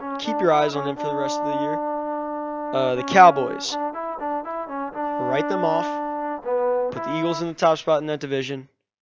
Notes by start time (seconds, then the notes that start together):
0.00 C#4
0.24 D4
0.47 E4
0.71 C#4
0.95 D4
2.94 C#4
3.71 D4
3.93 E4
4.19 D4
4.44 E4
4.68 C#4
4.93 D4
6.44 B3
6.94 E4